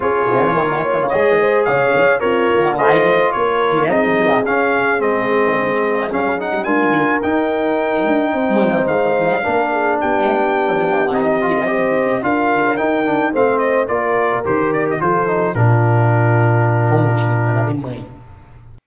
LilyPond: <<
  \new Staff \with { instrumentName = "trumpet" } { \time 4/4 \tempo 4 = 108 cis''2 dis''4 f''4 | cis''4 dis''4 cis''4 dis''4 | f''4 dis''2 f''8 fis''8 | gis''4 g''2. |
f''2 g''2 | dis''2 f''4 g''4 | f''8 dis''8 d''4 c''8 d''16 dis''16 c''4 | ais'1 | }
  \new Staff \with { instrumentName = "horn" } { \time 4/4 gis'4 ais'8 cis''4 c''8 cis''4 | f'4 c''4 ais'4 gis'4~ | gis'1 | ais'2. c''4~ |
c''4 ais'8 gis'8 g'2~ | g'4 c''4 ais'2 | c''4 ais'2 a'4 | f'1 | }
  \new Staff \with { instrumentName = "trombone" } { \time 4/4 f'2 gis'2 | ais'4 f'2 dis'4 | cis'4 c'2 cis'8 dis'8 | f'4 dis'2.~ |
dis'4 d'2. | dis'8 f'8 g'4 f'4 dis'8 d'8 | c'4 f'4 g'4 f'8 dis'8 | d'1 | }
  \new Staff \with { instrumentName = "tuba" } { \time 4/4 cis'8 c'8 ais4 gis4 cis8 cis'8 | c'8 ais8 a4 ais4 c'4 | cis'4 gis2 cis'4 | d'4 dis'4. d'8 c'4 |
gis4 ais4 b2 | c'2 d'4 dis'4 | a4 ais4 dis4 f4 | ais,1 | }
>>